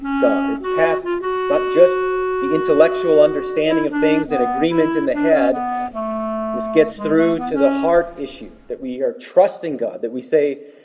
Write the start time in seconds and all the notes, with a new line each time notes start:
0.00 C#4
0.60 F#4
1.02 F4
1.20 F#4
3.67 E4
3.88 D4
4.26 B3
4.67 E4
5.12 D4
5.31 C#4
5.50 B3
5.92 A3
6.94 G#3
7.15 A3
7.36 B3
7.51 C#4